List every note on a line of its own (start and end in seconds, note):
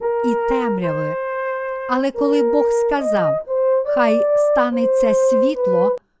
0.00 0.82 A#4
0.82 2.10 C5
2.14 2.98 A#4
2.98 3.41 D#5
3.46 3.85 C5
3.85 4.71 D5
4.71 5.54 C5
5.54 5.97 B4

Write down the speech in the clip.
і темряви. Але коли Бог сказав, хай станеться світло,